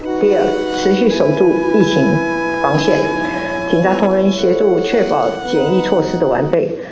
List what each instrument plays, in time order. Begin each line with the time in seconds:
0.00 tuba D#4, saxophone F#4, horn B4, violin F#5
1.09 tuba E4, saxophone E4, violin G#5
2.75 tuba D#4
3.30 tuba C#4, horn C#5
3.81 tuba B3
4.37 tuba A3, violin F#5
5.44 tuba B3, saxophone D#4, horn B4
6.01 horn F#4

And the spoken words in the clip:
：“第二，持续守住疫情防线，警察同仁协助确保检疫措施的完备，